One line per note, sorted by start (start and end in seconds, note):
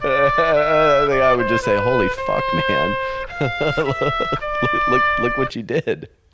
0.00 0.55 D5
0.55 1.10 E5
1.10 1.38 D5
1.38 1.62 C5
1.62 2.16 B4
2.16 3.27 C5
3.29 3.84 F5
3.84 4.39 E5
4.40 5.50 D5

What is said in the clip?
I think I would just say, "Holy fuck, man! look, look, look what you did!"